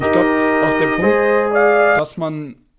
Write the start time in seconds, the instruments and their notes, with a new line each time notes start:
0.00 tuba D#4, trombone G4, horn A#4, trumpet D#5
1.00 tuba G#3, trombone G#4, horn C5
1.51 horn D5, trumpet F5